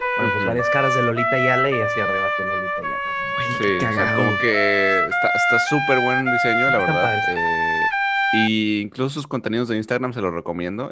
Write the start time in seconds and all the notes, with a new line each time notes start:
0.00 B4
0.58 D5
1.15 E5
1.70 D5
2.82 C#5
3.96 D5
4.53 E5
5.10 F5
5.66 G5
6.25 F5
6.78 G5
7.35 A5
7.91 G5